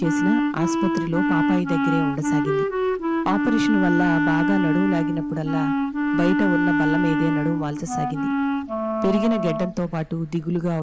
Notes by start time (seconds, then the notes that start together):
0.00 D4
0.54 E4
1.10 D4
1.62 C#4
2.20 D4
2.44 G4
2.69 F#4
2.99 E4
3.24 D4
5.41 C#4
5.92 D4
7.86 B3
8.11 C#4
8.66 A3